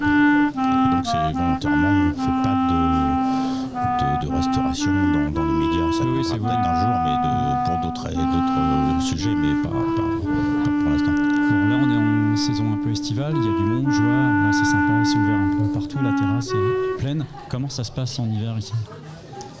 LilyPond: \new Staff \with { instrumentName = "clarinet" } { \time 4/4 \tempo 4 = 113 d'4 c'4 ais8 c'8 d'4 | c'2. b4 | c'4 d'4 e'2 | b2.~ b16 c'8.~ |
c'4~ c'16 d'4 e'4 d'8.~ | d'1~ | d'4 e'4 d'2~ | d'2 cis'4 fis'4 | }